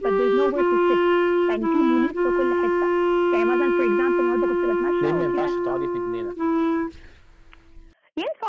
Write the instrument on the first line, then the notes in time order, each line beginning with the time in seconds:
clarinet
0.00 G4
0.54 F4
1.59 E4
2.13 F4
6.36 E4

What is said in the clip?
but there's nowhere to sit. يعني في بوليس في كل حتة. يعني مثلا for example النهارده كنت بتمشى ليه ما ينفعش تقعدي في جنينة؟ ينفع